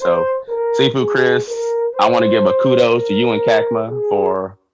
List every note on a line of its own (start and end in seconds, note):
0.00 0.46 C5
0.48 0.96 A#4
0.98 1.46 G#4
1.47 1.93 A#4
1.93 2.88 C5
2.88 3.85 A#4
3.87 4.35 G#4